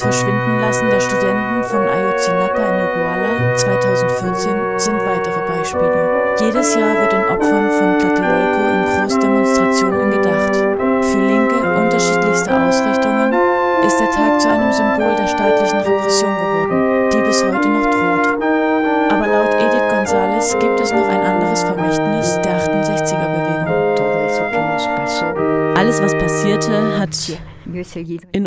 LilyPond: <<
  \new Staff \with { instrumentName = "trumpet" } { \time 4/4 \tempo 4 = 71 dis''2 cis''4 dis''4~ | dis''4 cis''4.~ cis''16 d''4 e''16~ | e''8. fis''4 g''4 e''4 d''16~ | d''8. e''4 f''4 g''4 a''16~ |
a''4.~ a''16 g''4 ais''4 dis''16~ | dis''8. f''4 g''4 gis''4 f''16~ | f''4.~ f''16 g''2~ g''16 | f''2 dis''2 | }
  \new Staff \with { instrumentName = "horn" } { \time 4/4 b'2 cis''4. b'16 ais'16 | b'4 ais'4.~ ais'16 b'4 a'16~ | a'4.~ a'16 g'2~ g'16~ | g'4.~ g'16 gis'4 c''4~ c''16~ |
c''8. d''2. c''16~ | c''8. ais'2 c''4 ais'16~ | ais'1 | c''4 ais'2. | }
  \new Staff \with { instrumentName = "trombone" } { \time 4/4 fis'1~ | fis'2.~ fis'8. e'16~ | e'8. d'2 c'4 g16~ | g8. c'2 e'4 f'16~ |
f'4~ f'16 e'8 d'4 g'4~ g'16~ | g'8. f'4 dis'8 d'8 dis'4 d'16~ | d'16 c'8 d'4 dis'2~ dis'16~ | dis'4 d'4 g'2 | }
  \new Staff \with { instrumentName = "tuba" } { \time 4/4 b,4 b4 ais4 b4 | b,4 fis4.~ fis16 b8 cis'8 d'16~ | d'16 cis'8 d'4 b4 c'4 b16~ | b8. c'4 f4 c'4 f'16~ |
f'16 e'8 d'8 c'8 ais8 a8 g4 c'16~ | c'8. d'4 dis'4 gis4 ais16~ | ais16 gis8 g8 f8 dis8 f8 dis4~ dis16 | gis4 ais4 dis2 | }
>>